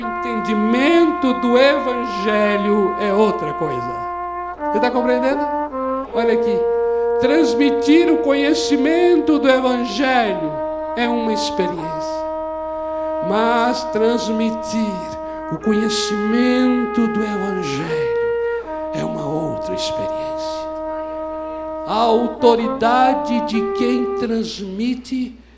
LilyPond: \new Staff \with { instrumentName = "trombone" } { \time 4/4 \tempo 4 = 79 f'1~ | f'2 d'8 dis'8 d'8 c'8 | ais1~ | ais8 f'4 dis'4 d'4 dis'8~ |
dis'1~ | dis'8 gis'2. ais'8~ | ais'8 dis'2.~ dis'8~ | dis'4. d'16 c'16 d'4 g'4 | }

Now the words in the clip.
entendimento do Evangelho, é outra coisa. Você está compreendendo? Olha aqui. Transmitir o conhecimento do Evangelho é uma experiência. Mas transmitir o conhecimento do Evangelho é uma outra experiência. A autoridade de quem transmite